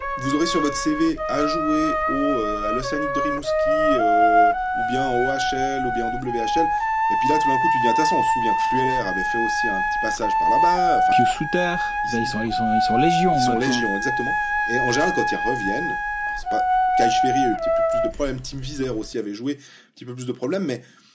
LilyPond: \new Staff \with { instrumentName = "flute" } { \time 4/4 \tempo 4 = 106 cis''2 dis''2~ | dis''4 cis''4 dis''4 f''4 | fis''2. gis''4 | a''1 |
gis''2 a''4 fis''4 | gis''2 fis''2 | gis''1~ | gis''4 fis''2 e''4 | }